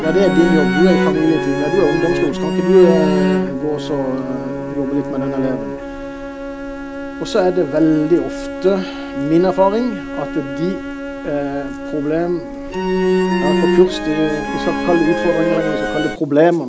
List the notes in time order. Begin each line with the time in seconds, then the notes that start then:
0.00 F#3 C#4 A#4 F#5
0.58 F#4
0.86 B4
1.14 C#3 C#5 G#5
1.72 F4
2.31 F#3 F#4 A#5
3.45 C#3 F4 G#5
5.80 C#4
12.70 F#3 F#4 A#5
13.29 F4
13.85 G#3 D#4 G#5
14.44 C#4
15.02 D#4 C5
15.59 F#5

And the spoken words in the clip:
Ja, det er din jobb. Du er i familieteam. Ja, du er ungdomslos. Kan ikke du eh, gå og eh, jobbe litt med den eleven? Og så er det veldig ofte min erfaring at de eh, problem Jeg har vært på kurs det, Vi skal ikke kalle det utfordringer lenger, vi skal kalle det problemer